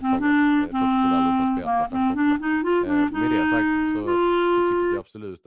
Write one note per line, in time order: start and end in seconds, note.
0.00 0.19 C4
0.19 0.67 D4
0.71 1.63 C4
1.63 1.87 A#3
1.90 2.14 C4
2.14 2.38 D4
2.39 2.62 D#4
2.62 2.85 F4
2.85 3.09 D4
3.11 4.04 D#4
4.04 5.00 F4